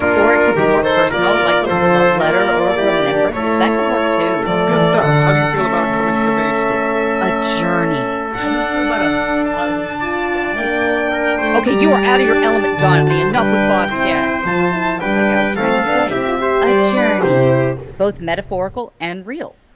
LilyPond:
<<
  \new Staff \with { instrumentName = "violin" } { \time 4/4 \tempo 4 = 108 ais'4. c''8 d''4 c''4 | d''2 cis''2 | d''4 fis''4 e''2~ | e''2. fis''4~ |
fis''4 a''2 g''4~ | g''4 ais''4 a''2 | g''2 a''4 g''4 | f''4 e''4 d''4 c''4 | }
  \new Staff \with { instrumentName = "trumpet" } { \time 4/4 f'4 g'8 a'8 ais'4 a'4 | ais'8. a'16 g'4 a'2~ | a'1~ | a'1~ |
a'2 d''2 | ais'8 c''8 d''2~ d''8 c''8 | b'4 c''2 b'4 | a'4 g'8 c''4 b'8 g'4 | }
  \new Staff \with { instrumentName = "horn" } { \time 4/4 d'4 dis'4 f'2~ | f'4 e'8 d'8 e'2 | a4 d'4 cis'2~ | cis'2. d'4~ |
d'2 f'4 d'4~ | d'4 g'2 fis'4 | d'4 e'4 f'8 e'8 d'4 | c'8 d'8 e'16 f'16 g'4 d'8 e'4 | }
  \new Staff \with { instrumentName = "double bass" } { \time 4/4 ais4 dis4 ais4 f4 | ais2 a2 | f8 e8 d4 a2~ | a2. d'4~ |
d'2. ais4~ | ais8 a8 g4 d'4 d4 | g4 c'4 f4 g4 | a8 b8 c'4 g4 c4 | }
>>